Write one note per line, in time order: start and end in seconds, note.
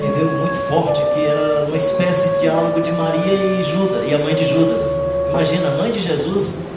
0.00 0.84 C#5
0.85 1.70 D5
1.71 2.51 C#5
2.51 4.20 D5
4.23 5.90 C#5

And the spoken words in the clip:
Me veio muito forte que era uma espécie de diálogo de Maria e Judas, e a mãe de Judas. Imagina, a mãe de Jesus,